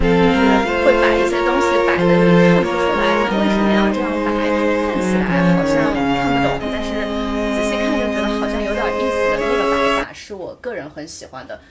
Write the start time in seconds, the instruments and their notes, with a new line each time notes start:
0.00 cello F3, viola C4, violin A4 F5
0.33 cello G3, violin A#4
0.63 cello A3, viola F4, violin C5
1.29 cello A#3, violin A#4 C#5
1.97 cello F3, violin A4 C5
2.62 cello A#3, violin A#4 C#5
2.93 cello G#3
3.29 cello G3, viola D#4, violin D#5
3.91 cello G#3, violin G#4 C5
4.94 cello F#3
5.27 cello F3, viola C#4, violin C#5
5.60 cello D#3
5.94 cello C#3, violin F5
6.59 cello G#3, viola C4, violin D#5
8.73 viola G#4, violin C5
9.37 cello C#4, violin C#5 E5